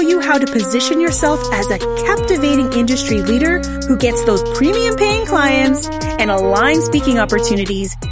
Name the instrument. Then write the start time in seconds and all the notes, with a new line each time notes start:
bassoon
0.02 C#4
0.59 C4
1.18 B3
1.79 A#3
2.35 C4
2.87 C#4
4.09 A#3
4.63 C4
5.26 D4
5.81 D#4
6.40 A#3
6.97 C4
7.30 A#3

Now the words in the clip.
you how to position yourself as a captivating industry leader who gets those premium paying clients and aligned speaking opportunities